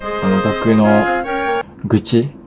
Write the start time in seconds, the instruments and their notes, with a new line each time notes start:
0.00 bassoon G#3, clarinet G#4, oboe C5, flute D#5
0.20 bassoon A#3
0.42 bassoon C4
0.64 bassoon G#3
0.82 bassoon C#4, clarinet F4, oboe G#4, flute F5
1.05 bassoon C4
1.23 bassoon C#4, clarinet A#4, oboe C#5, flute G5
1.46 bassoon A#3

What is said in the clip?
あの僕の愚痴